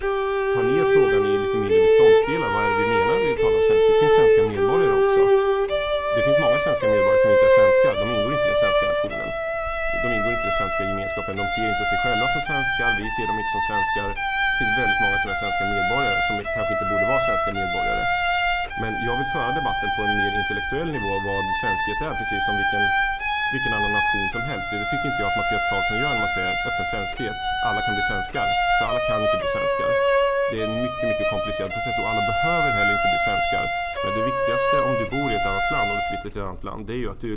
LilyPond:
\new Staff \with { instrumentName = "violin" } { \time 4/4 \tempo 4 = 53 g'4. a'8 ais'4 a'4 | g'4 d''4 c''4 d''4 | e''2 f''4 g''8 a''8~ | a''8 g''4 f''4 e''4 f''8~ |
f''8 g''2 a''4 g''8~ | g''8 gis''4 f''2~ f''8 | fis''4 f''8 dis''8 cis''4 dis''4 | f''2 cis''4 f''4 | }